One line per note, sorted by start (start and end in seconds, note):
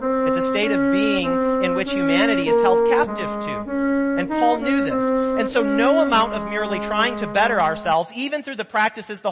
0.00 0.60 C4
0.60 1.22 C#4
1.22 1.83 C4
1.85 2.45 C#4
2.45 3.05 A#3
3.05 3.65 G#3
3.65 4.26 C#4
4.29 4.59 D#4
4.60 4.88 C#4
4.88 5.50 C4
5.54 6.13 C#4
6.13 7.93 G#3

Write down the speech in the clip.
It's a state of being in which humanity is held captive to. And Paul knew this. And so no amount of merely trying to better ourselves, even through the practices, the